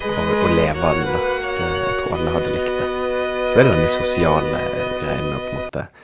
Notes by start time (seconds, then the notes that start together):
0.00 G#3 G#4 B4 D#5
0.70 A#3 F#4 C#5 F#5
1.04 B4
1.42 C#5
2.11 B3 B4 D#5